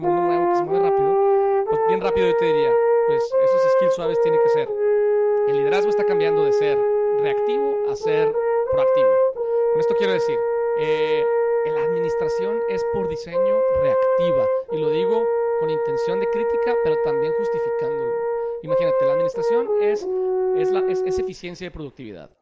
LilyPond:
\new Staff \with { instrumentName = "horn" } { \time 4/4 \tempo 4 = 90 f'4 g'4. a'8 ais'4~ | ais'4 c''4 ais'4 gis'4~ | gis'1 | a'8 ais'8 c''4 ais'2~ |
ais'1 | c''2 ais'2~ | ais'1 | c''4 ais'8 gis'8 fis'2 | }